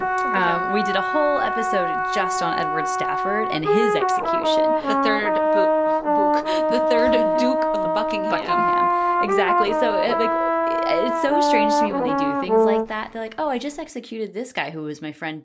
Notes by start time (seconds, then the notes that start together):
0.00 F#4
3.65 G#4
4.00 F#4
4.24 E4
4.42 D#4
4.82 C#4
5.24 D#4
6.03 D4
6.43 D#4
8.48 F4
9.27 G4
9.47 F4
9.67 D#4
10.09 E4
11.29 D4
11.90 C#4
11.99 B3
12.06 C#4
12.46 A3